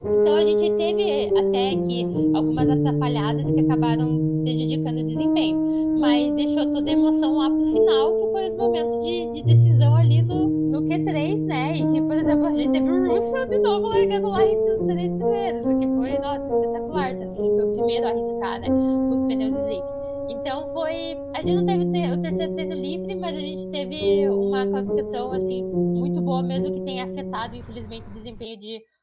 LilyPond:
\new Staff \with { instrumentName = "tuba" } { \time 4/4 \tempo 4 = 70 gis4. g8 f8 dis8 d4 | dis2 dis'4 d'4 | dis'4 a4 ais4 ais,4 | dis4.~ dis16 dis'8 d'8 c'8 ais8 gis16~ |
gis16 g8 a8 f8 ais8 c'8 cis'8 ais8 fis16~ | fis16 gis8 ais4 c'4 cis'4~ cis'16~ | cis'4 f4 fis2 | g4 gis8 fis8 f4 fis4 | }